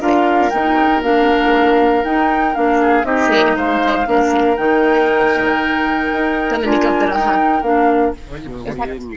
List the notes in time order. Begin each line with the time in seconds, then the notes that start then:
0.00 D4 F4 A#4 F5
0.50 D#4 G5
1.02 A#3 D4 F5
2.03 D#4 G5
2.54 A#3 D4 F5
2.80 G#4
3.03 C4 D#4 G4 D#5
3.30 A#3
3.55 G#3 C5 F5
4.05 A#3 D4 A#4
4.56 D#3 D#4 G5
6.12 D#4
6.63 D4 F4 G#5
7.10 D#4 G5
7.61 A#3 D4 F5